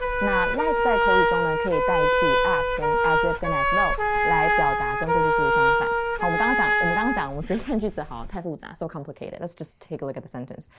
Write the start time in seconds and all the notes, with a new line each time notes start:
0.00 B4
0.57 A#4
1.71 B4
2.80 A#4
3.43 C#5
3.98 G#4
5.07 A#4
6.19 G#4